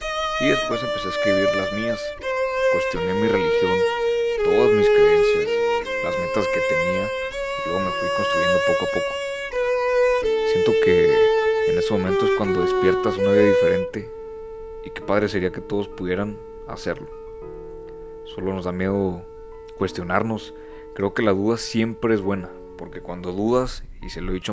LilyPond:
\new Staff \with { instrumentName = "violin" } { \time 4/4 \tempo 4 = 82 dis''4 d''2 c''4 | ais'2 gis'4. ais'8 | c''2 cis''2~ | cis''4 b'4 a'2~ |
a'8 g'8 fis'4 b'4 a'4~ | a'1~ | a'1~ | a'1 | }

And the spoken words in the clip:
Y después empecé a escribir las mías. Cuestioné mi religión, todas mis creencias, las metas que tenía y luego me fui construyendo poco a poco. Siento que en ese momento es cuando despiertas una vida diferente y qué padre sería que todos pudieran hacerlo. Solo nos da miedo cuestionarnos. Creo que la duda siempre es buena, porque cuando dudas, y se lo he dicho